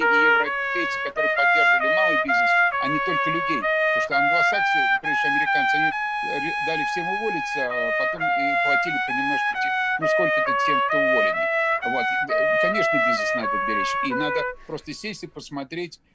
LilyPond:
\new Staff \with { instrumentName = "trumpet" } { \time 4/4 \tempo 4 = 132 ais'4 cis''4. dis''8 f''4 | dis''4 f''4 cis''2 | dis''4 f''4 g''4 gis''4 | g''4 gis''2.~ |
gis''4 dis''4 f''4. fis''8 | gis''4 fis''4 dis''4 cis''4 | dis''4 e''4 fis''4 dis''4 | e''4 dis''8 cis''4. b'4 | }